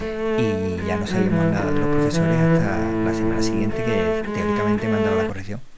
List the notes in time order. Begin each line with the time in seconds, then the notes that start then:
0.00 A3
0.80 G#3
1.09 F#3
1.30 E3
1.62 D3
2.12 E3
2.64 A2
3.71 A3
4.25 G#3
4.79 A3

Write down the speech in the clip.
y ya no sabíamos nada de los profesores hasta la semana siguiente que teóricamente mandaba la corrección